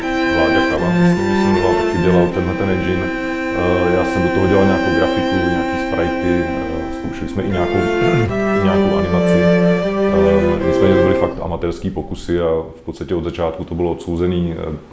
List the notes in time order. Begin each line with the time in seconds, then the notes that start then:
0.00 C4 E4 C5 G5
0.76 F3 F4 A5
1.16 G3
1.59 A3
1.96 F3
2.30 C4 E4 G5
7.51 A3 F4 F5
8.27 G3 G4 E5
8.66 D5
9.05 F3 A4
9.82 G3 G4
10.21 B4
10.39 F4
10.57 C3 E4 G4 C5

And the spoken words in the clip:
Vláďa Kavan, myslím, že se jmenoval, tak dělal tenhle ten engine. Eh, já jsem do toho dělal nějakou grafiku, nějaký sprite, eh, zkoušeli jsme i nějakou, i nějakou animaci. Eh, nicméně to byly fakt amatérský pokusy a v podstatě od začátku to bylo odsouzený